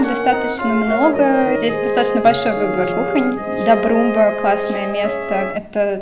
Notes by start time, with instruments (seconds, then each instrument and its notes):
0.00 tuba A#3, trombone C#4, horn A#4, trumpet F#5
0.31 tuba C4, trombone D#4
0.57 tuba C#4, trombone F4, horn G#4, trumpet F5
0.86 tuba A#3, trombone F#4, horn C#5
1.01 trombone G#4
1.13 tuba F#3, trombone A#4, trumpet D#5
1.42 tuba D#3
1.67 tuba G#3, trombone G#4, horn C5
2.24 tuba C#3, horn C#5, trumpet F5
2.52 tuba D#3
2.81 tuba F3
3.06 tuba G3
3.36 tuba G#3, horn C5, trumpet D#5
5.00 tuba C#4, horn C#5, trumpet E5